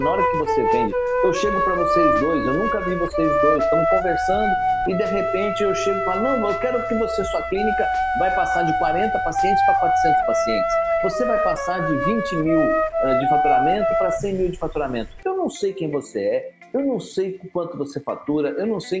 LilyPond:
\new Staff \with { instrumentName = "flute" } { \time 4/4 \tempo 4 = 135 b'4 a'4 b'4 cis''4 | d''4 cis''2 d''4 | e''4 fis''2 e''4~ | e''1~ |
e''4 fis''2.~ | fis''4 g''4 fis''4 e''4~ | e''4 dis''4 cis''2 | dis''4 e''8. fis''4~ fis''16 e''4 | }